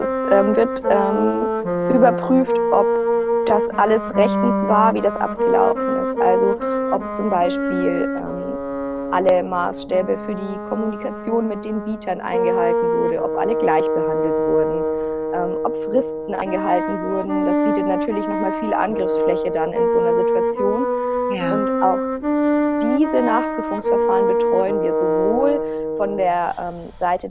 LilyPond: \new Staff \with { instrumentName = "bassoon" } { \time 4/4 \tempo 4 = 73 c'4 a4 f4 ais4~ | ais8 gis8 g4 gis8 ais8 c'8 ais8 | c'8 gis8 cis'4 cis2 | gis2. ais4 |
dis1 | dis'4 d'4 dis'4 dis4 | ais4 b4 c'4 d'4 | dis'4 ais4 dis2 | }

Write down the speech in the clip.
es ähm, wird ähm, überprüft, ob das alles rechtens war, wie das abgelaufen ist. Also ob zum Beispiel ähm, alle Maßstäbe für die Kommunikation mit den Bietern eingehalten wurde, ob alle gleich behandelt wurden, ähm, ob Fristen eingehalten wurden. Das bietet natürlich nochmal viel Angriffsfläche dann in so einer Situation. Ja. Und auch diese Nachprüfungsverfahren betreuen wir sowohl von der ähm, Seite